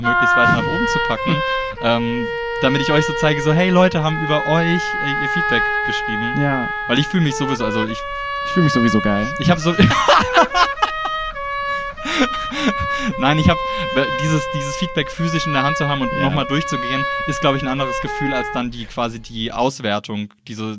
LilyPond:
\new Staff \with { instrumentName = "oboe" } { \time 4/4 \tempo 4 = 103 f'4 ais'4 c''4 ais'4~ | ais'2. gis'4~ | gis'1~ | gis'8 a'8 b'8 cis''2~ cis''8~ |
cis''8 dis''4 b'8 cis''8 dis''4 cis''8~ | cis''8 dis''4 cis''4 c''4.~ | c''2 cis''4. c''8 | cis''2~ cis''8 c''8 gis'4 | }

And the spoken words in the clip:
möglichst weit nach oben zu packen. ähm, damit ich euch so zeige, so, hey, Leute haben über euch äh, ihr Feedback geschrieben. Ja, Weil ich fühle mich sowieso, also ich ich fühle mich sowieso geil. ich habe so. Nein, ich habe dieses, dieses Feedback physisch in der Hand zu haben und Ja. nochmal durchzugehen, ist, glaube ich, ein anderes Gefühl, als dann die quasi die Auswertung, diese,